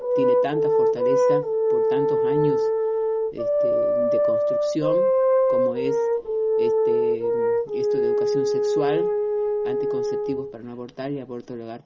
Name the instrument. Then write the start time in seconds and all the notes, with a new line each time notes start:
horn
0.00 B4
0.48 A4
0.96 B4
1.42 A4
3.37 D5
4.80 C5
5.74 A#4
6.24 A4
7.20 A#4
7.67 G#4